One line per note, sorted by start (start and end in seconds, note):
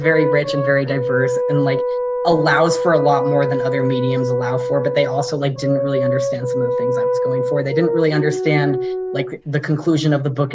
0.00 0.42 B4
0.42 0.85 C#5
0.86 5.54 B4
5.55 6.39 C#5
6.39 7.67 B4
7.68 8.09 A#4
8.09 9.37 F#4